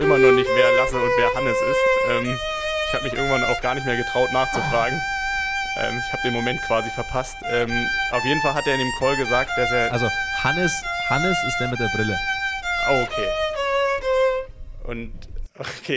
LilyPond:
\new Staff \with { instrumentName = "violin" } { \time 4/4 \tempo 4 = 133 g'4 c''4 b'4 c''4~ | c''4 dis''2 f''4 | g''1~ | g''1~ |
g''8 f''8 g''4 a''4 ais''4 | a''8 g''8 f''4 g''2 | f''2 g''2 | f''4 dis''4 cis''4 c''4 | }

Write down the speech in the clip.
immer noch nicht, wer Lasse und wer Hannes ist. Ähm, ich habe mich irgendwann auch gar nicht mehr getraut nachzufragen. Ähm, ich habe den Moment quasi verpasst. Ähm, auf jeden Fall hat er in dem Call gesagt, dass er. Also Hannes, Hannes ist der mit der Brille. Oh, okay. Und okay,